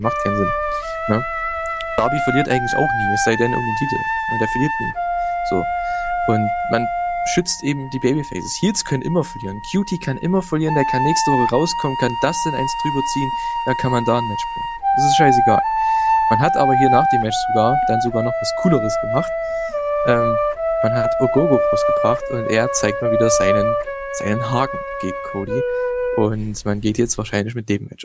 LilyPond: \new Staff \with { instrumentName = "flute" } { \time 4/4 \tempo 4 = 73 d''4 e''4. f''8 g''4 | a''2 f''2~ | f''4 ais''2.~ | ais''4 a''4 ais''2~ |
ais''2 g''4 a''4 | g''4 fis''4 e''2 | d''4 e''4 d''4 cis''4 | d''4 cis''2 b'4 | }